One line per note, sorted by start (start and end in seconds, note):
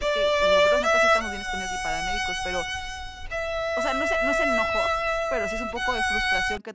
0.01 0.83 D5
0.83 1.20 E5
1.20 3.26 F#5
3.30 5.75 E5
5.75 6.57 F#5